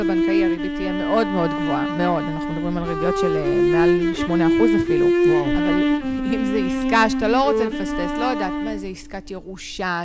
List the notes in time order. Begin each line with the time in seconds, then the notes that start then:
0.00 E4
0.57 D4
2.84 G4
3.43 F4
4.00 E4
4.17 D4
4.29 E4
4.86 F4
5.43 D4
6.00 C4
7.44 A3
7.71 D4